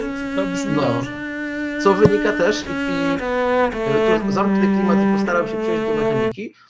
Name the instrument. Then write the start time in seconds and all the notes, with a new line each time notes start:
cello
0.00 C#4
1.04 D4
2.66 C#4
3.19 B3
3.72 A3
4.20 G3
5.29 A3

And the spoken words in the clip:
to brzmi no, dobrze. Co wynika też, i, i tu zamknę klimat i postaram się przejść do mechaniki,